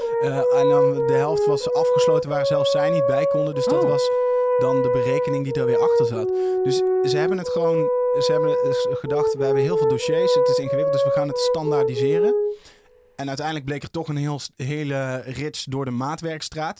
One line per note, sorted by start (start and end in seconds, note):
0.00 0.32 A#4
0.32 0.95 B4
0.95 1.26 A#4
1.26 1.59 G#4
1.60 2.25 B4
2.27 3.52 C#5
3.52 5.46 B4
5.47 6.11 A#4
6.12 7.41 F#4
7.42 9.03 B4
9.04 9.35 A4
9.35 9.68 G#4
9.68 9.99 A4
9.99 10.63 B4
10.63 11.28 C#5
11.28 11.60 B4
11.62 11.92 A4
11.92 12.57 G#4